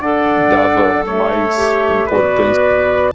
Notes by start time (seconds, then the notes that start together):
0.00 D4 A4 D5 F#5
1.06 A3 C#5 E5
1.57 G4
2.06 B3 F#4 B4 D5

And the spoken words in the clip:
dava mais importância